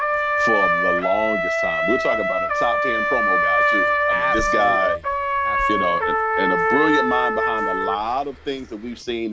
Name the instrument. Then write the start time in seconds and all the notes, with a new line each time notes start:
trumpet
0.00 D5
1.02 E5
2.49 D5
5.04 C#5
6.00 A4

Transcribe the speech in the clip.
for the longest time. We're talking about a top 10 promo guy, too. I mean, this guy, Absolutely. you know, and, and a brilliant mind behind a lot of things that we've seen